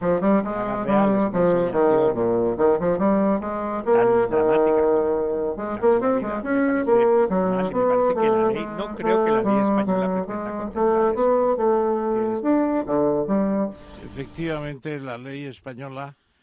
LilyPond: \new Staff \with { instrumentName = "bassoon" } { \time 4/4 \tempo 4 = 140 f8 g8 gis4 g4 f4 | dis4 ais,4 dis8 f8 g4 | gis4 ais4 dis2~ | dis4 gis8 ais8 c'8 gis8 cis'4 |
ais4 fis4 b4 a4 | gis4 a4 g4 fis4 | gis4 a4 b4 a4~ | a4 d'4 d4 g4 | }